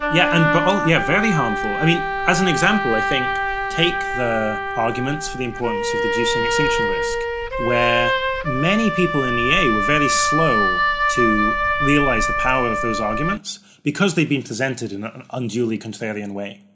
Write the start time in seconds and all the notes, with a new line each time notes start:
0.00 D4
0.95 G4
5.62 A#4
7.50 C5
8.44 D5